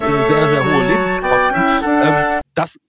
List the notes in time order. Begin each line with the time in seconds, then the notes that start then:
0.00 A3 A4 C#5 E5
0.60 F#3 F#4 A5
1.21 B3 D5 G5
1.49 C#4 E4 E5
1.80 D4 A4 F#5